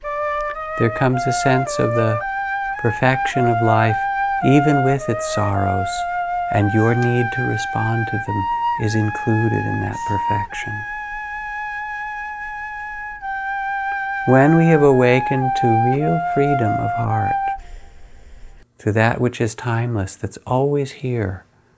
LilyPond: \new Staff \with { instrumentName = "flute" } { \time 4/4 \tempo 4 = 109 d''4 dis''4 f''4 d''4 | g''4 gis''8 g''8 f''4 g''4 | f''4 dis''4 f''2 | g''2. ais''4 |
gis''2 ais''4 gis''4~ | gis''1 | g''2. gis''4 | g''4 f''2 g''4 | }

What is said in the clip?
There comes a sense of the perfection of life, even with its sorrows, and your need to respond to them is included in that perfection. When we have awakened to real freedom of heart, to that which is timeless, that's always here,